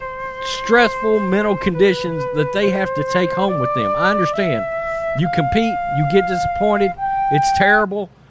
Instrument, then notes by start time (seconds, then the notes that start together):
flute
0.00 C5
1.72 B4
2.60 C5
3.47 D5
4.33 E5
5.21 F5
6.95 G5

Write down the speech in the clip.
stressful mental conditions that they have to take home with them. I understand. You compete, you get disappointed, it's terrible.